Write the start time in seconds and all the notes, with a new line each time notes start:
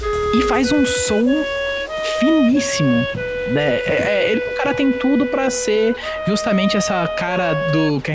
0.01 G#4
0.62 B4
1.25 C#5
1.87 D#5
2.53 C#5
3.16 B4
6.01 D#5
7.28 C#5